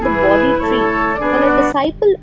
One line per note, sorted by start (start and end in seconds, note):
0.00 0.59 E3
0.00 1.15 E4
0.00 0.57 G#4
0.00 0.59 B4
0.59 1.17 A3
0.59 1.19 A4
0.59 1.14 C#5
1.14 1.72 D4
1.14 1.45 G#4
1.14 1.71 D5
1.21 1.72 B3
1.45 1.72 F#4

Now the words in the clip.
the Bodhi tree when a disciple